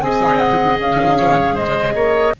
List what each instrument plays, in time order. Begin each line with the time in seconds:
0.00 bassoon C4, clarinet G#4, oboe D#5, flute G#5
0.38 flute F#5
0.79 bassoon C#4, flute F5
1.17 oboe C#5
1.54 bassoon G#3, oboe C5, flute D#5
1.94 bassoon A#3, oboe C#5